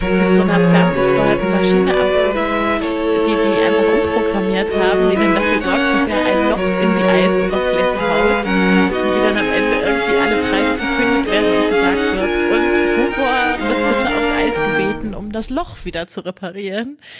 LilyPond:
<<
  \new Staff \with { instrumentName = "violin" } { \time 4/4 \tempo 4 = 128 cis''1 | d''4 e''4 cis''2~ | cis''2 dis''4 e''8 gis''8 | fis''4 dis''4 cis''2 |
dis''4 f''4 fis''4 dis''4 | gis''4 f''4~ f''16 fis''16 f''8 fis''4 | dis''4 f''8 fis''8 gis''2 | g''4 f''2 g''4 | }
  \new Staff \with { instrumentName = "violin" } { \time 4/4 ais'4 gis'8 ais'8 b'4 ais'4 | b'2 a'2~ | a'2. b'4 | cis''4 b'4 ais'2 |
b'2 ais'4 fis'4 | gis'2. ais'4 | gis'2 ais'2~ | ais'4 c''4 ais'2 | }
  \new Staff \with { instrumentName = "viola" } { \time 4/4 fis'4 gis'4 fis'8 f'8 fis'4~ | fis'4 e'2.~ | e'2 fis'4 e'8 dis'8 | cis'4 dis'8 e'8 fis'2~ |
fis'4 gis'4 cis'4 dis'4~ | dis'4 cis'4 dis'4 cis'4 | dis'4 cis'8 dis'8 f'2 | dis'4. d'16 c'16 d'4 ais4 | }
  \new Staff \with { instrumentName = "cello" } { \time 4/4 fis4 f4 cis4 fis4 | b8 a8 gis4 a2~ | a2 gis8 fis8 gis4 | ais4 b4 fis2 |
b4 gis4 fis4 b4 | c'4 cis'4 c'4 ais4 | c'4 cis'4 d'2 | dis'4 gis4 ais4 dis4 | }
>>